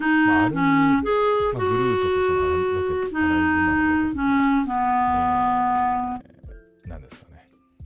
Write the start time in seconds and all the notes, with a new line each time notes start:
0.00 D#4
0.52 C#4
1.02 G#4
1.56 F#4
3.11 D#4
4.14 C#4
4.65 B3